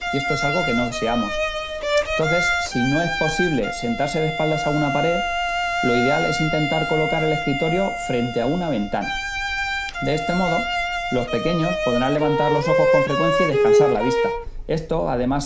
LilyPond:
\new Staff \with { instrumentName = "violin" } { \time 4/4 \tempo 4 = 133 f''2 dis''2 | d''8 dis''8 f''4 g''2 | f''1~ | f''1~ |
f''1 | g''2 f''2~ | f''4 dis''2 ais'4 | c''4 cis''4 gis'4 ais'4 | }